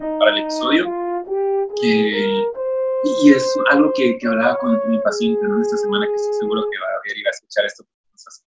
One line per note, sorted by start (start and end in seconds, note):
0.00 0.82 D#4
0.82 1.24 F4
1.26 1.69 G4
1.69 2.11 G#4
2.11 2.54 A#4
2.55 4.21 C5
4.21 5.06 C#5
5.06 6.75 G#4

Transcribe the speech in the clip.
para, el episodio. y, es algo que, que hablaba con, mi paciente, ¿no? Esta semana que estoy seguro que va a ver y va a escuchar esto,